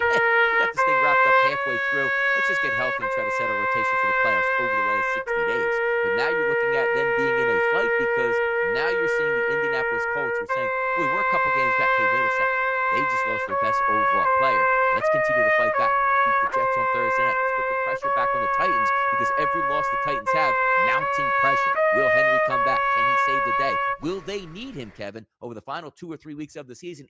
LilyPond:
\new Staff \with { instrumentName = "trumpet" } { \time 4/4 \tempo 4 = 80 ais'4 c''4 cis''2 | c''2. ais'4~ | ais'1~ | ais'2 c''2~ |
c''2 cis''4 c''4 | dis''4 cis''4 c''2 | cis''2. c''4 | cis''4 dis''4 cis''2 | }